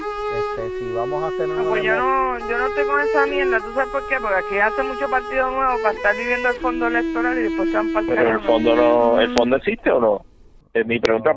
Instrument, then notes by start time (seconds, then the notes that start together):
viola
0.00 G#4
0.57 F#4
2.39 G#4
2.99 A4
3.29 F#4
3.59 G#4
5.69 A4
5.96 B4
6.60 E4
8.44 D#4
8.97 B3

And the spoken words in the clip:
este, si vamos a tener No, una pues yo no, yo no estoy con esa mierda. ¿Tú sabes por qué? Porque aquí hace mucho partido nuevo para estar viviendo el fondo electoral y después se van para Pero el fondo no, ¿el fondo existe o no? Es mi pregunta No.